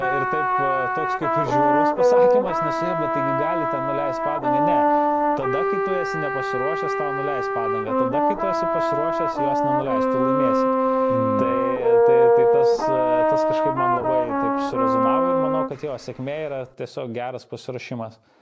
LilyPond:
\new Staff \with { instrumentName = "trombone" } { \time 4/4 \tempo 4 = 122 fis'2~ fis'8 e'8 d'4 | b4 e'2.~ | e'4 d'2 g'4~ | g'1 |
c'8 d'8 e'2 d'4 | c'1 | ais2 dis'2 | f'8 dis'8 cis'4 c'2 | }